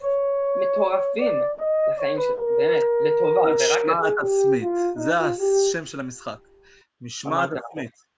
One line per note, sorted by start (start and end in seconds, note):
0.00 1.18 C#5
1.18 1.58 D5
1.58 1.98 D#5
1.98 2.17 C#5
2.17 2.37 B4
2.38 3.98 A#4
3.99 4.19 G#4
4.20 4.60 G4
4.60 4.96 F4
4.96 5.16 D#4
5.19 5.38 F4
5.38 5.78 G4